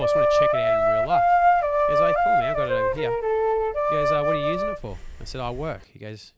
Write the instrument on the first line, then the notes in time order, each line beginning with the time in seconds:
flute
0.00 D5
0.53 E5
1.08 F5
1.62 D5
2.15 F5
2.42 E5
2.54 D5
2.68 C5
2.96 A#4
3.21 A4
3.74 D5